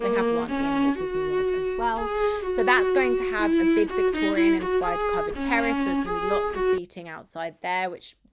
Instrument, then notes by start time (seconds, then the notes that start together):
viola
0.00 A#3
0.48 C#4
0.95 F#4
1.96 G#4
2.42 F#4
3.38 E4
3.89 F#4
4.13 D#4
4.35 E4
4.61 F#4
4.82 G#4
5.35 C#4
6.05 G#4
6.54 F#4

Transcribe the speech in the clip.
They have one in walt disney world as well. So that's going to have a big victorian inspired covered terrace. So there's going to be lots of seating outside there which